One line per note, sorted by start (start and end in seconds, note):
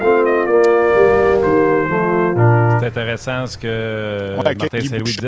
0.00 0.46 A3
0.00 0.49 C4
0.00 0.95 F4
0.00 0.24 F5
0.25 0.46 D#5
0.46 0.93 A#3
0.46 1.88 A#3
0.46 1.40 D5
0.94 1.42 G3
0.94 1.88 G4
1.42 1.88 D#3
1.42 2.37 C5
1.88 2.35 F3
1.88 2.36 A3
1.88 2.83 F4
2.35 2.82 A#2
2.35 2.84 D4
2.35 2.84 A#4